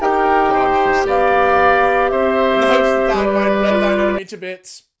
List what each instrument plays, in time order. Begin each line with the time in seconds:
0.00 bassoon D#4, clarinet G4, oboe A#4, flute G5
0.53 oboe C5
1.06 bassoon B3, oboe D5, flute F5
2.09 bassoon C4, oboe C5, flute E5
3.13 bassoon G3, oboe B4, flute D5
3.69 clarinet F4